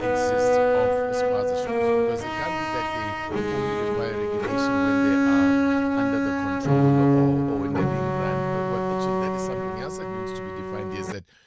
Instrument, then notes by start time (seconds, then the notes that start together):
double bass
0.00 B3
1.66 A#3
2.20 D#4
3.34 G#3
4.45 C#4
6.65 C#3
7.78 F#3